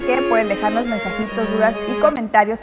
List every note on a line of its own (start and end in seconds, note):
0.00 0.42 C#4
0.00 0.43 F4
0.00 0.85 G#4
0.00 0.41 C#5
0.41 0.86 C4
0.41 0.85 D#4
0.41 0.84 D#5
0.84 1.05 A#3
0.84 1.70 A#4
0.84 2.13 C#5
0.84 1.26 F5
1.05 1.27 G#3
1.27 1.73 G3
1.27 2.12 D#5
1.72 2.13 G#3
1.72 2.13 G#4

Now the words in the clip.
que pueden dejarnos mensajitos, dudas y comentarios